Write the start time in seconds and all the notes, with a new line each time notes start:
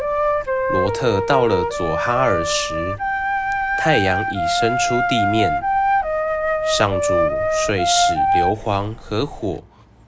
0.00 D5
0.46 C5
0.87 A#4
1.69 D5
2.98 G5
4.33 F5
5.61 G5
6.02 D#5
6.89 D5
7.28 D#5
7.76 F5
8.15 G5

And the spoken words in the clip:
罗特到了左哈尔时，太阳已升出地面。上主遂使硫磺和火